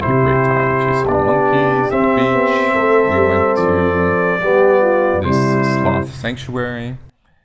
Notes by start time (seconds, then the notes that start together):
0.00 C3 E4 G4 C5
1.06 B3 D4 D5
1.90 C4 E5
2.32 B3
2.74 A3 A4
3.14 G3
3.56 F3 D5
4.40 G3 B3 G4
4.81 F4
5.23 C3 G3 E4 C5